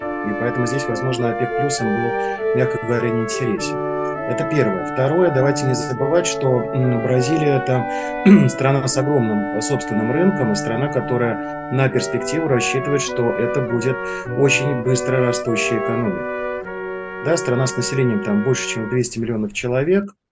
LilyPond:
<<
  \new Staff \with { instrumentName = "flute" } { \time 4/4 \tempo 4 = 101 d''2 f''4 g''4 | e''2 d''4 e''4 | fis''2 e''2 | fis''4 g''8 fis''8 e''4 fis''4~ |
fis''1 | e''4 fis''8 e''8 d''4 cis''4 | b'4 d''4 e''4 d''4 | cis''1 | }
  \new Staff \with { instrumentName = "trumpet" } { \time 4/4 a'2 d''2~ | d''4 cis''4 a'2~ | a'2.~ a'8 g'8 | fis'4 b'4. a'4.~ |
a'1 | ais'8 b'8 cis''4 b'4 ais'4 | fis'4 b'4 cis''4 b'4 | ais'1 | }
  \new Staff \with { instrumentName = "horn" } { \time 4/4 f'2. ais'4 | a'4. g'8 fis'4 e'4 | d'2 cis'2~ | cis'4 d'4 e'4 d'4~ |
d'1 | g'4 fis'2. | d'4 fis'4 g'4 fis'4~ | fis'1 | }
  \new Staff \with { instrumentName = "tuba" } { \time 4/4 d'4. c'8 ais8 a8 g4 | a2 d4 cis'4 | d'4 d4 a2 | ais4 b4 cis'4 d'4~ |
d'4 d2 d'4 | cis'8 b8 ais8 fis8 b4 fis4 | b,4 b4 ais4 b4 | fis1 | }
>>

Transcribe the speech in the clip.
И поэтому здесь, возможно, ОПЕК плюсом был, мягко говоря, неинтересен. Это первое. Второе, давайте не забывать, что Бразилия– это страна с огромным собственным рынком и страна, которая на перспективу рассчитывает, что это будет очень быстро растущая экономика. Да, страна с населением там больше, чем 200 миллионов человек,